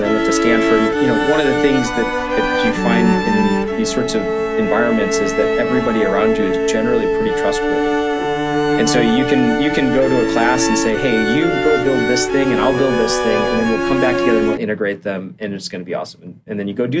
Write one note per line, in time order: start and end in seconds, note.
0.00 0.91 C#4
0.00 0.94 E4
0.00 1.82 A4
0.00 0.92 E5
0.92 1.83 D4
0.92 3.66 D4
0.92 2.28 F#5
1.84 2.75 B3
1.84 2.75 B4
2.30 2.73 G5
2.73 3.21 F#3
2.73 12.73 A4
2.73 3.64 A5
3.21 3.66 G3
3.66 7.27 A3
3.66 7.27 C#4
3.66 7.29 E5
7.27 8.18 D4
7.27 10.00 D4
7.27 10.01 F#5
8.23 9.09 D3
9.09 10.00 D4
10.01 10.92 C#4
10.01 10.91 E4
10.01 10.92 A5
10.91 12.28 D4
10.91 13.64 F#4
10.91 11.39 F#5
11.40 11.84 F5
11.84 12.29 F#5
12.29 12.72 C#4
12.29 14.56 G#5
12.72 13.63 B3
12.72 13.64 D5
13.64 14.57 C#4
13.64 14.57 F4
13.64 14.55 C#5